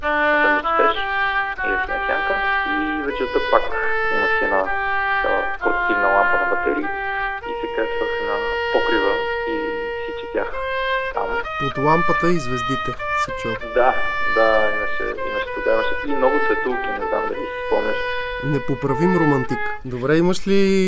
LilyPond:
\new Staff \with { instrumentName = "oboe" } { \time 4/4 \tempo 4 = 97 d'4 e'8 g'4 fis'8 g'4~ | g'4 b'4 a'4. g'8~ | g'4 f'2 g'4 | ais'1~ |
ais'4 c''4 ais'8 dis''8 d''4 | dis''4 d''8 c''8 d''2~ | d''8 c''8 b'4 a'4 g'8 a'8 | b'2~ b'8 a'4 gis'8 | }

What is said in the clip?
освен да четеш и да си на сянка. И вечерта пак имах си една такава портативна лампа на батерии и се качвах на покрива и си четях там. Под лампата и звездите си чел. Да, да, имаше, имаше тогава, имаше и много светулки, не знам дали си спомняш. Непоправим романтик. Добре, имаш ли,